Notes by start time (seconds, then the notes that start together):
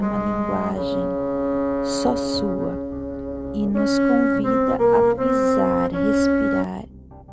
0.00 G#3
0.73 C#3
3.72 C#4
4.42 C4
4.78 A#3
5.16 C4
5.91 C#4